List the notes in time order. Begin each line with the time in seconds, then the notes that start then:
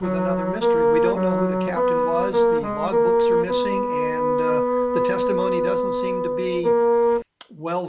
0.02 F#3
0.60 A#3
1.14 F#3
1.73 B3
2.32 A#3
2.61 G#3
2.90 A#3
3.45 B3
6.62 A#3